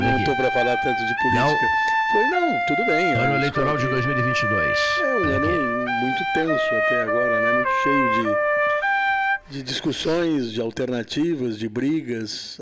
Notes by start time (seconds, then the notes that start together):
0.00 G5
1.17 A5
2.33 F5
3.54 D5
5.86 G5
6.46 D#5
7.06 D5
7.64 C5
8.24 D5
8.81 G5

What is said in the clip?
estou para falar tanto de política. Não. Foi, não, tudo bem. Ano eleitoral de 2022. É um ano muito tenso até agora, né? muito cheio de, de discussões, de alternativas, de brigas.